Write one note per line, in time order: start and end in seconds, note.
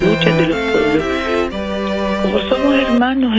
0.00 0.49 E3
0.00 0.21 E4
0.00 0.24 C5
0.00 0.49 G5
0.23 0.48 D4
0.23 0.49 B4
0.49 0.99 A3
0.49 0.74 C4
0.49 0.96 A4
0.49 0.98 F5
0.74 0.99 D4
0.96 1.51 C4
0.96 1.26 E4
0.96 1.21 G4
0.96 1.48 E5
1.24 1.50 F4
1.24 1.49 A4
1.50 2.49 G3
1.50 2.98 G4
1.50 2.52 B4
1.50 2.50 D5
2.49 2.98 C4
2.49 2.98 C5
2.49 2.98 D#5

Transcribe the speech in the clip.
luchas de los pueblos. Como somos hermanos